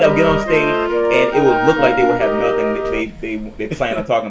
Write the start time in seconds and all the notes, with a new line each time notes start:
0.00 G3 G4 A#4 D#5
0.45 A3 F4 C5
0.88 A#3 A#4 D5
1.30 D#3 D#4 G5
1.74 A#2 F5
1.96 D4
2.18 D#3 G4 D#5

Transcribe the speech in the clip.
that would get on stage and it would look like they would have nothing they they they, plan on talking